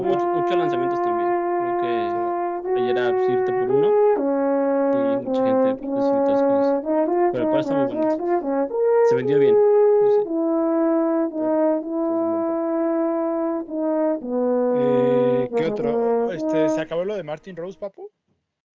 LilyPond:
\new Staff \with { instrumentName = "horn" } { \time 4/4 \tempo 4 = 114 f'1~ | f'4 fis'2 gis'4 | cis'2 c'4 cis'4~ | cis'4 dis'8 f'8 dis'8 cis'8 dis'8 f'8 |
cis'8 ais'4 gis'2 e'8~ | e'4. dis'4 e'4.~ | e'2 dis'4 b4~ | b4. ais16 gis16 ais4 dis'4 | }